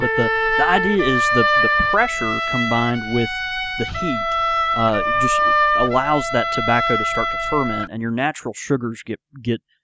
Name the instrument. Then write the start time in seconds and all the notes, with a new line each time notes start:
oboe
0.00 A4
0.98 D5
1.96 E5
2.93 F#5
3.93 E5
4.92 D5
5.90 E5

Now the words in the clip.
But the the idea is the the pressure combined with the heat uh, just allows that tobacco to start to ferment, and your natural sugars get get